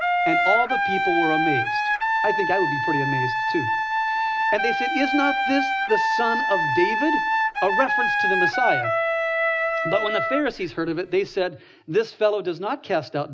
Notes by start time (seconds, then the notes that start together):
0.00 F5
0.68 G5
1.65 G#5
2.00 A5
4.57 G5
5.88 A5
7.54 G#5
7.68 A5
7.87 G#5
8.52 F#5
8.83 E5